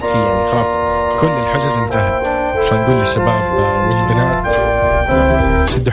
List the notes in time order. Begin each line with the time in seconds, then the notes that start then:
0.00 A#3 F4 D5 A#5
1.89 E4 C5 G5
2.23 D4
2.53 A3 E4
2.88 G3
3.15 F3 F4 A5
3.51 G3
3.80 F3
4.12 D5
4.27 E5
4.43 A#3 D5 G5
5.07 C4 E4 C5
5.38 A#4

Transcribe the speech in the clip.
فيه يعني خلاص كل الحجج انتهت. فنقول للشباب والبنات شدوا